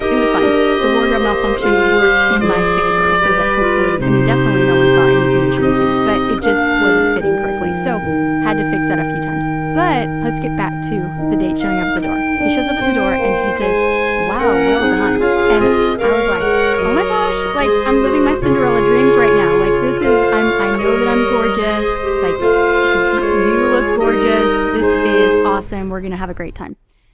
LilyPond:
<<
  \new Staff \with { instrumentName = "oboe" } { \time 4/4 \tempo 4 = 75 dis''2 f''4 d''4~ | d''4 c''2 dis''4 | f''4 g''2.~ | g''2~ g''8 f''8 g''4~ |
g''4 gis''4 fis''4 f''8 dis''8 | f''8 fis''8 dis''2 cis''4~ | cis''4 f''4 dis''2 | f''4 cis''4 dis''4 c''4 | }
  \new Staff \with { instrumentName = "viola" } { \time 4/4 ais'4 c''2. | b'4 g'2. | ais'1~ | ais'1 |
c''2 ais'8 gis'4. | cis''2 c''4 gis'4~ | gis'4 c''8 cis''4. c''4~ | c''4. ais'16 gis'16 ais'4 gis'4 | }
  \new Staff \with { instrumentName = "clarinet" } { \time 4/4 g'2 f'8 g'8 gis'4 | g'8 f'8 dis'2. | d'4 dis'2.~ | dis'1~ |
dis'2 cis'8 dis'8 f'4 | ais'2 gis'8 fis'8 f'4~ | f'2 ais'4 gis'8 g'8 | f'2 dis'2 | }
  \new Staff \with { instrumentName = "tuba" } { \time 4/4 dis'8 d'8 c'8 ais8 gis8 g8 f4 | g4 c2 c'4 | ais8 gis8 g8 f8 dis2~ | dis2 dis'4. d'8 |
c'8 ais8 gis4 ais8 c'8 cis'8 c'8 | ais8 gis8 fis4 gis4 cis4~ | cis4 a4 g4 gis4 | a4 gis4 g4 gis4 | }
>>